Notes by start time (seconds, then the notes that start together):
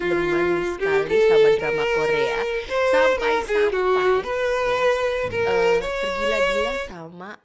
0.00 F4
0.79 G4
1.09 A4
1.59 A#4
2.68 C5
3.17 A#4
3.47 G#4
3.72 F#4
4.23 B4
5.30 A#4
5.81 C#5